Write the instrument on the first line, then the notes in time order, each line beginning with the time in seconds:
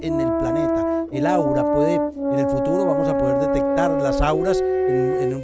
horn
0.00 E4
1.11 D4
2.13 C#4
4.28 F#4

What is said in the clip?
en el planeta. El aura puede, en el futuro vamos a poder detectar las auras en, un